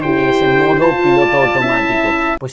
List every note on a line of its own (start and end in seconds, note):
0.00 0.80 E4
0.00 0.82 G4
0.00 1.18 C5
0.00 0.80 G5
0.80 1.59 F4
0.80 1.60 F4
0.80 2.37 A5
1.20 1.59 D5
1.59 2.37 C#4
1.59 2.37 E4
1.59 2.37 E5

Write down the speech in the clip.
en ese modo piloto automático. Pues